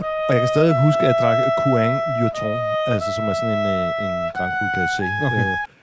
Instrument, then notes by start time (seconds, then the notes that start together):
clarinet
0.00 D#5
0.67 E5
2.32 D#5
2.99 E5
4.33 F#5
5.00 G#5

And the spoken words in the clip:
Og jeg kan stadig huske, at jeg drak Coin Lyoton, altså som er sådan en, øh, en Grand Cru Glacé. Okay. Øh,